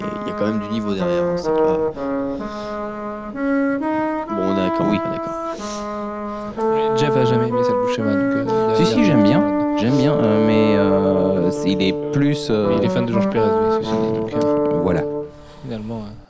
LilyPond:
\new Staff \with { instrumentName = "bassoon" } { \time 4/4 \tempo 4 = 126 gis2 f4 dis4 | cis4 gis2 cis'4 | dis'4 e'2~ e'8. gis16~ | gis4.~ gis16 a2 b16~ |
b8. cis'4 a4 d'4~ d'16~ | d'8. d2.~ d16~ | d2~ d8 e8 fis8 g8 | a4 a,4 d2 | }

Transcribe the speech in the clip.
il y a quand même du niveau derrière. hein, c'est pas. Bon, on est d'accord, on Oui. est pas d'accord. Mais Jeff a jamais aimé Sal Buscema, donc euh, il y a- Si, il y a si, j'aime bien. J'aime bien, euh, mais euh, il est plus. euh, Mais il est fan de Georges Pérez, oui, ceci dit. Donc, euh, Voilà. finalement, euh,